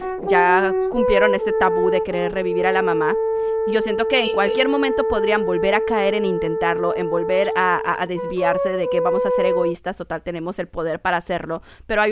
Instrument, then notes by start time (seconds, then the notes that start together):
horn
0.00 F#4
0.25 G4
0.46 F#4
0.93 B4
1.38 A4
2.09 G#4
2.33 A4
8.14 B4
8.36 C#5
8.82 B4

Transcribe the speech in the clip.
ya cumplieron este tabú de querer revivir a la mamá, yo siento que en cualquier momento podrían volver a caer en intentarlo, en volver a, desviarse de que vamos a ser egoístas, total, tenemos el poder para hacerlo, pero hay